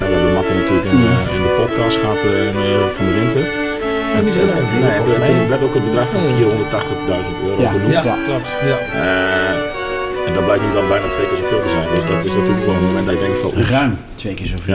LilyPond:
<<
  \new Staff \with { instrumentName = "violin" } { \time 4/4 \tempo 4 = 142 d''4 e''4 fis''4 d''4 | e''4 fis''4 d''4 e''4 | fis''4 e''4 fis''2 | e''4 fis''2.~ |
fis''2. g''8. a''16 | g''2 fis''2 | d''4 e''2 d''8 cis''8 | d''8 e''8 cis''2 b'4 | }
  \new Staff \with { instrumentName = "violin" } { \time 4/4 a'4. b'8 cis''4 b'4 | a'2 b'4 a'4~ | a'1~ | a'1~ |
a'1 | d''4 e''4. d''8 cis''4 | b'4 ais'8 b'8 cis''4 b'8 ais'8 | b'8 cis''8 b'8 ais'16 gis'16 ais'4 fis'4 | }
  \new Staff \with { instrumentName = "viola" } { \time 4/4 fis'4 e'4 cis'4 fis'4 | e'4 d'8 e'8 fis'4 e'4 | d'4 cis'4 d'2~ | d'8 cis'8 d'2.~ |
d'2. e'4 | b'4 a'2 fis'4~ | fis'4 g'4 fis'4. e'8 | fis'8 gis'8 fis'4. e'8 dis'4 | }
  \new Staff \with { instrumentName = "cello" } { \time 4/4 d'4 cis'4 ais4 b4 | cis'4 d'4 b4 cis'4 | d'4 a4 d8 e8 fis8 d8 | a4 d2.~ |
d2 d'4 cis'4 | b4 cis'4 d'4 ais4 | b4 cis'8 b8 ais4 b4 | e4 fis4 fis,4 b,4 | }
>>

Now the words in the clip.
hè. We hebben Martin natuurlijk in, Mm. de, in de podcast gehad eh, in, van de winter. Ja, niet zo En- lang en- geleden, Nee, volgens en mij. toen werd ook het bedrag van Ja. 480.000 euro Ja. genoemd. Ja, klopt. Ja. Eh, en dat blijkt nu dan bijna twee keer zoveel te zijn. Dus dat is natuurlijk ook wel een moment dat je denkt van... Ruim twee keer zoveel.